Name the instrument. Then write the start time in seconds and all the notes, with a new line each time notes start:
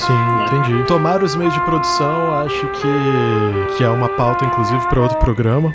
trombone
0.00 F4
0.71 G4
1.42 F4
2.45 G4
2.81 G#4
3.51 G4
4.25 F4
4.96 D#4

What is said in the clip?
Sim, né? entendi. Tomar os meios de produção, acho que, que é uma pauta, inclusive, para outro programa